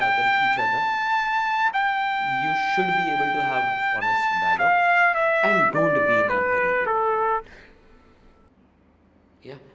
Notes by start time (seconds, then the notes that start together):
0.00 G5
0.57 A5
1.73 G5
4.01 A5
4.58 F5
5.14 E5
5.74 D5
6.28 B4
6.86 A4